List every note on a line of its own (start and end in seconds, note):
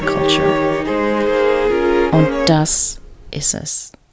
0.00 0.85 D#3
0.00 1.69 D#4
0.00 0.84 G4
0.00 0.85 C#5
0.84 1.27 G#3
0.84 2.53 G#4
0.84 1.69 C5
1.27 1.69 A#3
1.69 2.13 C#4
1.69 2.11 F4
1.69 2.11 A#4
2.12 2.55 A#3
2.12 2.57 C#4
2.12 2.31 C5
2.31 2.52 C#5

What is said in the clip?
culture. Und das ist es.